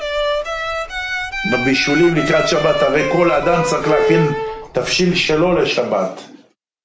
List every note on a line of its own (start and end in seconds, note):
0.00 0.42 D5
0.45 0.87 E5
0.89 1.31 F#5
1.31 1.72 G5
1.72 2.14 F#5
2.15 2.54 E5
2.54 2.96 D5
2.97 3.39 C5
3.41 3.81 B4
3.81 4.65 A4